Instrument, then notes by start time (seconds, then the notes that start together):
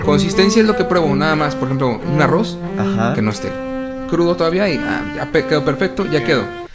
double bass
0.02 G3
0.32 A3
0.65 B3
1.00 G3
1.35 C4
2.03 F3
2.67 G3
3.33 C4
4.67 D4
5.32 C4
5.99 F4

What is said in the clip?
Consistencia es lo que pruebo, nada más. Por ejemplo, un arroz Ajá. que no esté crudo todavía y ah, ya pe- quedó perfecto, ya Ok. quedó.